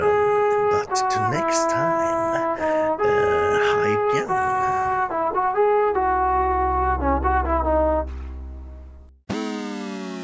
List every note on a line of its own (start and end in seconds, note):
0.00 0.85 G#4
0.90 1.32 F#4
1.32 2.59 E4
2.59 2.98 D#4
2.98 4.25 G#4
4.28 5.10 F#4
5.10 5.31 E4
5.34 5.54 F#4
5.54 5.94 G#4
5.94 6.99 F#4
6.99 7.20 C#4
7.23 7.44 F#4
7.45 7.63 E4
7.63 8.06 D#4